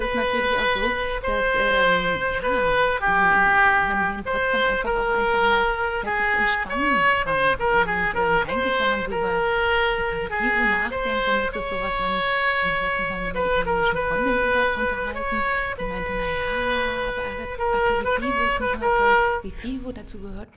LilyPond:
\new Staff \with { instrumentName = "oboe" } { \time 4/4 \tempo 4 = 99 b'2 c''2 | b'4 g'2 c''4 | ais'2 gis'4 cis''4 | c''8 ais'8 gis'8 ais'8 c''4 ais'4~ |
ais'4 gis'4 c''4 cis''4~ | cis''2 b'8 ais'8 b'4~ | b'4 cis''4 b'2~ | b'4 ais'8. b'16 cis''8. b'16 ais'4 | }